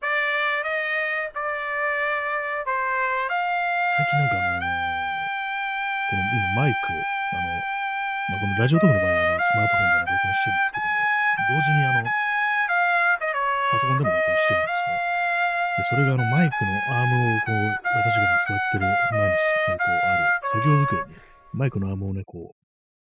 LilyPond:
\new Staff \with { instrumentName = "trumpet" } { \time 4/4 \tempo 4 = 91 d''4 dis''4 d''2 | c''4 f''2 g''4~ | g''1~ | g''4~ g''16 dis''4 f''4 g''8.~ |
g''16 gis''4 g''4 gis''4 f''8. | dis''16 cis''4 dis''4 f''4.~ f''16~ | f''8 fis''8 gis''4. fis''8 f''4 | fis''8 f''8 dis''4 f''4 cis''4 | }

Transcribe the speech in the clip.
最近なんかあのー、この今マイク、あの、まあ、このラジオトークの場合はあのスマートフォンでね、録音してるんですけども、同時にあの、パソコンでも録音してるんですね。で、それがあのマイクのアームをこう、私がま座ってる前にね、こうある作業机にマイクのアームをね、こ